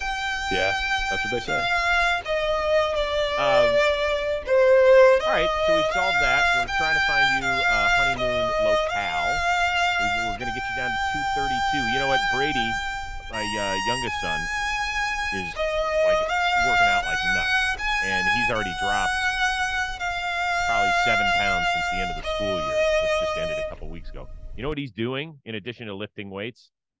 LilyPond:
\new Staff \with { instrumentName = "violin" } { \time 4/4 \tempo 4 = 81 g''2 f''4 dis''4 | d''2 c''4 dis''4 | f''4 g''4 f''4 dis''4 | f''2 g''2~ |
g''2 ais''4 gis''4~ | gis''4 dis''4 f''4 fis''4 | gis''4 fis''2 f''4~ | f''2 dis''2 | }